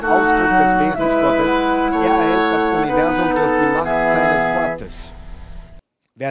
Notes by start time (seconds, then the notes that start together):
0.00 A3 D#4 F#4 F#5
0.48 F#3
0.94 G#3 E4 B4 E5
1.44 F#5
1.91 A3 C#5
2.85 B3 D#4 B4
3.34 A4
3.79 E3 B3 G#4 E5